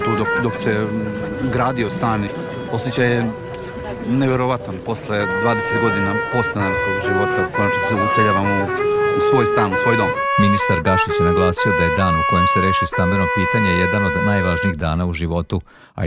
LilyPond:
\new Staff \with { instrumentName = "trumpet" } { \time 4/4 \tempo 4 = 130 gis'8 ais'8 b'2.~ | b'1~ | b'2.~ b'16 ais'8.~ | ais'2~ ais'16 b'4 fis'8.~ |
fis'16 b'4 cis''4 b'8 fis'16 gis'4~ | gis'4 b'4 cis''4 b'8 a'8 | gis'4 b'4 cis''2 | b'1 | }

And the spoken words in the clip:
tu dok, dok se gradio stan. Osjećaj je neverovatan posle 20 godina postanarskog života, konačno se useljavamo u, u svoj stan, u svoj dom. Ministar Gašić je naglasio da je dan u kojem se reši stambeno pitanje jedan od najvažnijih dana u životu, a